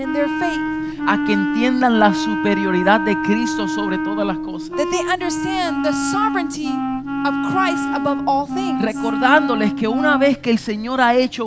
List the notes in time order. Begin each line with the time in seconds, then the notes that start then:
0.00 D#4
0.96 D4
1.87 D#4
4.68 F4
5.16 D#4
5.61 C#4
6.61 C4
7.02 C#4
8.45 C4
8.91 C#4
9.84 C4